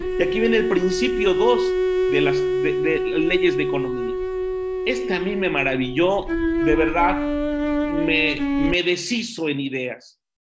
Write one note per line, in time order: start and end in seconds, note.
0.00 6.25 F#4
6.27 6.95 E4
6.95 8.38 D4
8.38 8.73 C#4